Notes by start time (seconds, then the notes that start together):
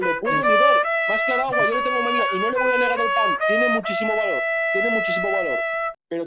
0.01 B4
0.25 C#5
0.42 D5
0.84 E5
1.51 D5
1.71 C#5
2.55 B4
2.96 C#5
3.39 D#5
3.84 E5